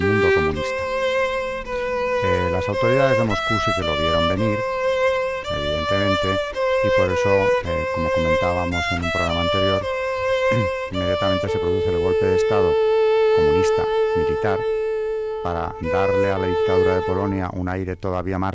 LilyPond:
\new Staff \with { instrumentName = "violin" } { \time 4/4 \tempo 4 = 110 g'4 c''2 b'4~ | b'4 c''4 e''4 d''4 | c''2 d''2 | c''4 b'4 c''2 |
f''8 e''8 d''4 c''2 | d''4 a'2.~ | a'1~ | a'4 b'4 a'2 | }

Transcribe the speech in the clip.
mundo comunista. Eh, las autoridades de Moscú sí que lo vieron venir, evidentemente, y por eso, eh, como comentábamos en un programa anterior, inmediatamente se produce el golpe de Estado comunista, militar, para darle a la dictadura de Polonia un aire todavía más